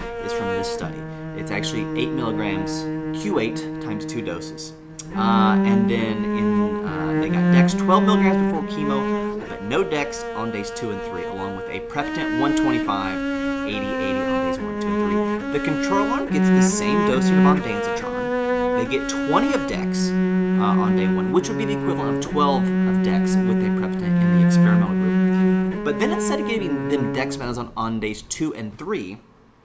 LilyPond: \new Staff \with { instrumentName = "cello" } { \time 4/4 \tempo 4 = 70 ais4 dis2.~ | dis2 g4 gis4 | dis8 f8 g4 gis4 ais4~ | ais2 dis'4 cis'4 |
c'4 gis4 cis'4 fis8 gis8 | fis8 ais8 b4 cis'4 fis4~ | fis4 cis4 fis2 | f4 fis4 gis4 cis4 | }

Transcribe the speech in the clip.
is from this study. It's actually 8 milligrams Q8 times two doses. Uh, and then in uh, they got Dex 12 milligrams before chemo, but no Dex on days two and three, along with aprepitant 125, 80, 80 on days one, two, and three. The control arm gets the same dosing of ondansetron. They get 20 of Dex uh, on day one, which would be the equivalent of 12 of Dex with aprepitant in the experimental group. But then instead of giving them Dex dexamethasone on days two and three,